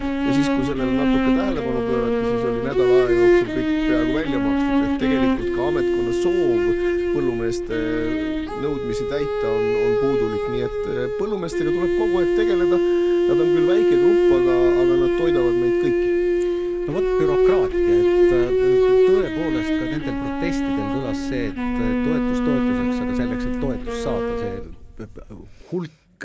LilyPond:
\new Staff \with { instrumentName = "viola" } { \time 4/4 \tempo 4 = 78 cis'4 c'4 ais4. fis'8 | f'8 dis'4 cis'4 c'8 f'4~ | f'2 dis'4 gis'4~ | gis'2. f'4~ |
f'1~ | f'2 fis'4 f'4 | fis'4 dis'4 cis'2 | b2. ais4 | }